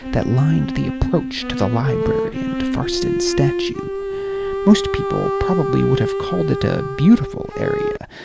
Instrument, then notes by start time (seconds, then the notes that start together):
viola
0.01 C4
1.40 B3
1.85 A3
2.34 C4
2.81 F4
3.74 G4
7.50 G#4